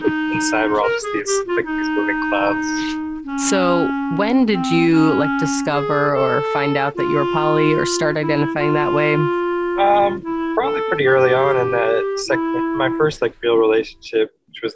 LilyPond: \new Staff \with { instrumentName = "clarinet" } { \time 4/4 \tempo 4 = 147 dis'2 ais'8 gis'8 g'8 f'8 | dis'1 | cis'2. c'4 | cis'2 gis'4 a'4~ |
a'4 f'2. | e'4 f'2.~ | f'4 e'4 a'4 g'4~ | g'2 e'2 | }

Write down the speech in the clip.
inside we're all just these like these moving clouds. So when did you like discover or find out that you were poly or start identifying that way? Um, probably pretty early on in that second, my first like real relationship, which was